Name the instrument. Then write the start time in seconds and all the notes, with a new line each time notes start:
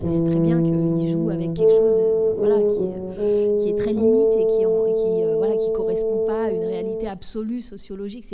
tuba
0.02 E3
1.56 A3
2.37 G#3
2.77 F#3
3.17 G#3
3.96 A3